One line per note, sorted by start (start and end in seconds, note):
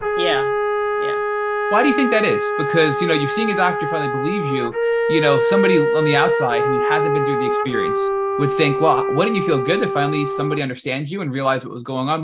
0.01 4.71 G#4
4.72 6.48 A#4
6.49 7.67 G#4
7.67 10.60 G4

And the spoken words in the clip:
Yeah. Yeah. Why do you think that is? Because you know you're seeing a doctor finally believe you. You know somebody on the outside who hasn't been through the experience would think, well, wouldn't you feel good to finally somebody understands you and realize what was going on?